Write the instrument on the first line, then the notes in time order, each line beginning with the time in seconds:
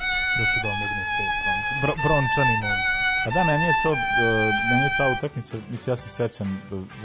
violin
0.00 F#5
0.63 G#5
1.97 A5
2.61 F#5
3.30 A5
3.92 G5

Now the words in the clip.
da se domogne te bron, bro, brončani momci. A da, meni je to, uh, meni je ta utakmica, mislim, ja se sećam uh,